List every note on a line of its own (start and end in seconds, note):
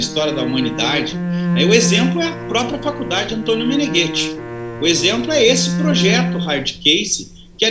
0.00 1.09 D#3
1.12 2.19 F3
2.19 3.28 A#2
3.30 4.37 D#3
4.37 5.45 A#2
5.45 6.55 F3